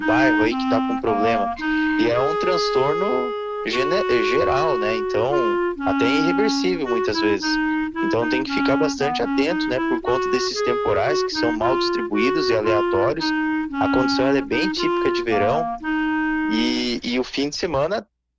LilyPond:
\new Staff \with { instrumentName = "clarinet" } { \time 4/4 \tempo 4 = 114 dis'4 c'4 ais4 dis'4 | gis'2. fis'4~ | fis'2 f'4 cis'4~ | cis'4 fis'8 e'8 dis'4 e'8 dis'8 |
cis'4 b8 cis'8 dis'8 e'8 fis'4 | gis'4 fis'8 dis'8 f'4 fis'4 | f'4 dis'4 cis'4. dis'8 | f'4 ais4 dis'2 | }